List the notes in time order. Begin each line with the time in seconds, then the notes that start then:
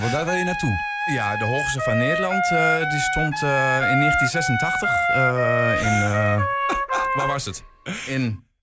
0.00 F#5
0.26 G#5
1.78 D#5
2.30 F5
2.79 F#5
3.31 G#5
3.80 F5
4.32 F#5
4.83 F5
5.35 D#5
5.83 F5
6.12 D#5
6.37 C#5
6.89 C5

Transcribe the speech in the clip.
Want daar wil je naartoe. ja, de hoogste van Nederland eh, die stond eh, in 1986 eh, in... waar was het? In...